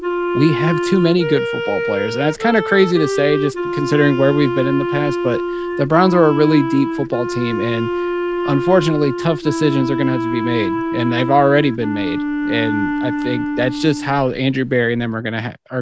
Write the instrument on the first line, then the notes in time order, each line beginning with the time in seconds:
clarinet
0.00 F4
1.17 A#4
2.39 A4
2.94 G4
3.53 F4
5.89 E4
7.09 F4
9.41 E4
11.78 D4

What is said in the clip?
we have too many good football players. And that's kind of crazy to say, just considering where we've been in the past. But the Browns are a really deep football team. And unfortunately, tough decisions are going to have to be made. And they've already been made. And I think that's just how Andrew Berry and them are going to ha- are